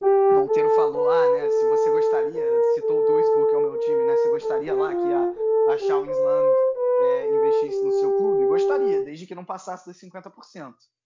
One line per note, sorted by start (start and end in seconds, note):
0.01 0.46 G4
0.46 0.93 A4
0.94 1.39 B4
1.39 2.32 A4
2.34 2.80 A#4
2.80 3.71 A4
3.71 4.41 A#4
4.41 4.65 A4
4.67 4.88 G4
4.88 5.34 F4
5.36 5.80 A4
5.80 6.03 G4
6.07 6.75 C5
6.75 7.20 B4
7.20 7.67 A4
7.67 9.07 G4